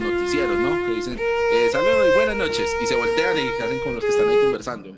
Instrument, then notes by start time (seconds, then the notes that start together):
violin
0.00 F4
1.17 A#4
1.72 C5
2.28 A#4
4.00 G#4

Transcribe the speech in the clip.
noticieros, ¿no? Que dicen, eh, sale hoy, buenas noches, y se voltean y hacen con los que están ahí conversando.